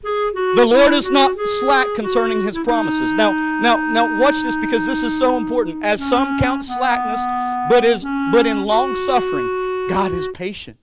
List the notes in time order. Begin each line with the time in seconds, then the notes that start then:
0.03 G#4
0.33 F#4
0.70 E4
1.02 F#4
1.35 G#4
2.01 F#4
2.52 E4
2.64 D#4
5.97 C#4
6.66 B3
8.00 C#4
8.67 F#4